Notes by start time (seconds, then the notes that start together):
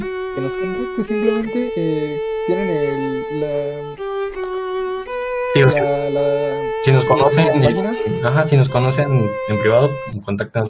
0.00 F#4
1.07 G#4
1.45 A4
3.96 G4
4.35 F#4
5.06 B4
5.76 A4
8.67 C5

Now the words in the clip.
que nos contacte simplemente, eh, tienen el, la, Digo, si- la, la- si nos conocen, en- ajá, si nos conocen en privado, contáctanos